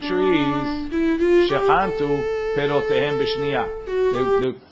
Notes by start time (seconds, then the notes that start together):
0.01 D4
0.91 E4
1.19 F4
1.48 G4
1.81 A4
3.87 F#4
4.14 G4